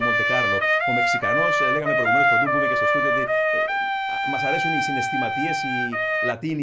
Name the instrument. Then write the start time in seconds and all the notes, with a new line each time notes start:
trumpet
0.00 D5
0.60 D#5
0.80 F5
1.21 D5
1.84 D#5
2.05 F5
2.46 D5
3.27 D#5
3.67 G5
5.92 D#5